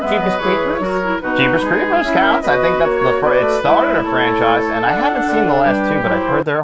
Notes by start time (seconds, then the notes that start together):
0.00 G#3 B3 B4 E5
0.20 F#3 D#5
0.38 E3 G#4 C#5
0.79 F#3 F#4 A#4
1.03 E4
1.20 B2 D#4 F#4 B4
1.61 G#3 G#4
2.01 C#4 E4 E5
2.20 A#4
2.41 B3 F#4 B4 D#5
2.83 A#3 C#5
3.22 B3 B4 D5
3.40 A3
3.62 G#3 E4 E5
4.04 A3 A4 C#5
4.80 D4 F#5
5.26 D3
5.62 G3 G4 B4
6.04 F#3 E4 C5
6.25 E3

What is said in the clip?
Jeepers Creepers. Jeepers Creepers counts. I think that's the first. It started a franchise, and I haven't seen the last two, but I've heard they're